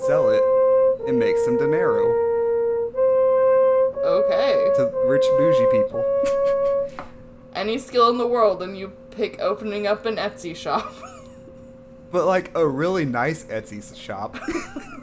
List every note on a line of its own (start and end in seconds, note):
0.00 0.98 C5
0.99 2.94 A#4
2.94 3.92 C5
3.93 4.91 C#5
4.92 5.90 C5
5.91 6.89 C#5
6.89 14.76 C5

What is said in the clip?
sell it and make some dinero Okay. to rich bougie people. Any skill in the world, and you pick opening up an Etsy shop. But like a really nice Etsy shop.